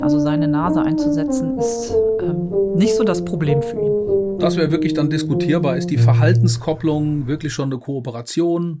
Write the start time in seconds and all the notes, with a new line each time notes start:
0.00 D4
0.66 D#4
0.97 D4
1.27 C4
1.57 A#3
1.89 A3
2.19 F3
2.51 G3
2.82 A3
3.12 F3
3.46 A#3
3.74 G#3
4.07 G3
4.37 F3
4.68 D#3
5.32 F3
5.93 A#2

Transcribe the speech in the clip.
Also seine Nase einzusetzen, ist ähm, nicht so das Problem für ihn. Das wäre wirklich dann diskutierbar. Ist die Verhaltenskopplung wirklich schon eine Kooperation?